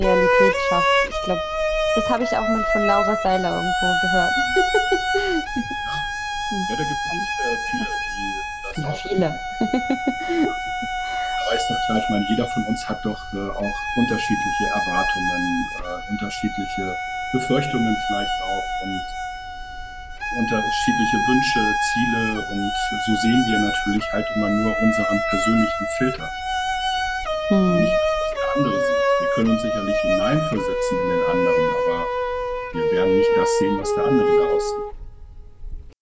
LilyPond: \new Staff \with { instrumentName = "violin" } { \time 4/4 \tempo 4 = 55 b'8 cis''8 dis''4 e''4 fis''4~ | fis''4 gis''2. | fis''1~ | fis''8 gis''2 fis''4.~ |
fis''2~ fis''8 gis''4.~ | gis''8 fis''4. e''2 | fis''4 dis''4 cis''4 dis''4 | b'2 ais'4 gis'4 | }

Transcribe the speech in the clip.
Realität schafft. Ich glaube, das habe ich auch mal von Laura Seiler irgendwo gehört. Ja, ja da gibt es äh, viele, die das ja, auch. Viele. Da weiß doch klar, ich meine, jeder von uns hat doch äh, auch unterschiedliche Erwartungen, äh, unterschiedliche Befürchtungen vielleicht auch und unterschiedliche Wünsche, Ziele und so sehen wir natürlich halt immer nur unseren persönlichen Filter. Hm. Nicht das, was der andere sieht. Wir können uns sicherlich hineinversetzen in den anderen, aber wir werden nicht das sehen, was der andere daraus sieht.